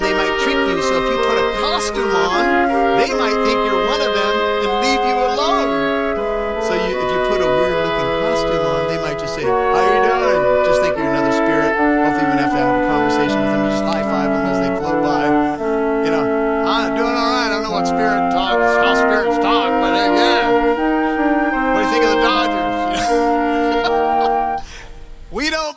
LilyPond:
<<
  \new Staff \with { instrumentName = "flute" } { \time 4/4 \tempo 4 = 78 dis''2. f''4 | dis''2 fis''4 e''4~ | e''4 dis''4 e''2~ | e''16 fis''4 d''4 e''4 fis''8.~ |
fis''4~ fis''16 e''2 fis''8.~ | fis''16 e''2~ e''8. f''4 | d''8 dis''8 f''2 g''4~ | g''4 f''2 g''4 | }
  \new Staff \with { instrumentName = "oboe" } { \time 4/4 ais'4 c''4. ais'8 gis'8 ais'8 | c''2. cis''4 | b'1~ | b'16 cis''4 b'4 a'4.~ a'16~ |
a'16 b'2 a'4.~ a'16~ | a'1 | f'4 ais'2. | c''2 ais'2 | }
  \new Staff \with { instrumentName = "clarinet" } { \time 4/4 g'2 gis'8 g'8 f'8 g'8 | gis'1~ | gis'4 fis'4 gis'2~ | gis'16 fis'2 e'4 d'8.~ |
d'2~ d'16 cis'4 d'8.~ | d'16 cis'2~ cis'8. c'4 | ais8 c'8 d'8 dis'8 f'8 d'8 dis'4~ | dis'2 d'4 ais4 | }
  \new Staff \with { instrumentName = "bassoon" } { \time 4/4 dis'8 cis'8 c'8 ais8 gis4 cis'4 | c'4 gis2 cis'4 | gis8 a8 b4 e2~ | e16 ais4 b4 cis'4 d'8 cis'16~ |
cis'16 b8 a8 g4. fis8 e8 d16~ | d16 a2~ a8. f4 | ais4. c'8 d'8 ais8 dis'8 d'8 | c'8 ais8 gis4 ais4 dis4 | }
>>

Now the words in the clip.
they might trick you. So if you put a costume on, they might think you're one of them and leave you alone. So you, if you put a weird looking costume on, they might just say, how are you doing? Just think you're another spirit. Hopefully you wouldn't have to have a conversation with them. You just high five them as they float by. You know, I'm doing all right. I don't know what spirit talk, how spirits talk, but uh, yeah. What do you think of the Dodgers? You know? We don't